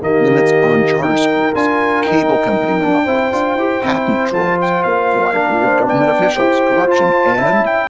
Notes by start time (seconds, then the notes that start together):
0.00 D#3 A#3 G4 D#5
1.00 D#4 A#4 G5
1.54 D4 F4 G#5
2.03 D#4 G5
2.80 D4
3.03 C4 E4 C5
3.32 D4 F4
3.55 E4 G4
3.82 C4 E4
4.31 F3 F4 A5
4.61 G5
4.83 A#3 F5
5.32 D4 A#4
5.62 C5
5.85 B3 D5 G5
6.35 E4 G4 C5
6.85 F4 A5
7.37 C#4 E4 E5
7.65 G5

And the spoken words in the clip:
limits on charter schools, cable company monopolies, patent trolls, bribery of government officials, corruption, and